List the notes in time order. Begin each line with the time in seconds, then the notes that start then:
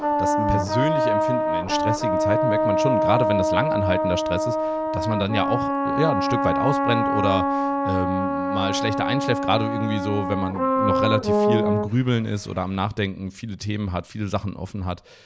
0.00 D4
0.66 D#4
1.68 D4
1.99 D#4
5.27 C#4
10.57 C4
11.22 G#3